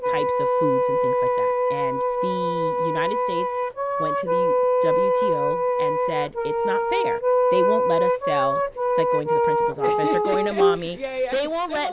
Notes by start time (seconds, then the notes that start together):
0.00 B4
3.73 C#5
4.24 B4
6.34 A#4
7.20 B4
8.18 C#5
8.75 B4
9.23 A#4
9.75 G#4
10.53 G4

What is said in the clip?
types of foods and things like that. And the United States went to the WTO and said it's not fair. They won't let us sell. It's like going to the principal's office or going to mommy. Yeah, yeah. They won't They let,